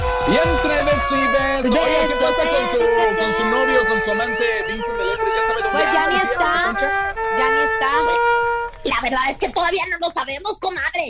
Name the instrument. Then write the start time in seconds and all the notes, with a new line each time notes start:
oboe
0.00 B4
0.79 C#5
1.64 B4
2.78 A4
4.78 A#4
5.17 A4
5.59 G4
6.34 F4
6.73 G4
7.16 A4
7.91 A#4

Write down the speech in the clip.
Y entre beso y beso. Oiga, ¿qué pasa con su, con su novio, con su amante Vincent Meléndez? ¿Ya sabe dónde Pues ya anda, ni tía Rosa está. Ya ni está. La verdad es que todavía no lo sabemos, comadre.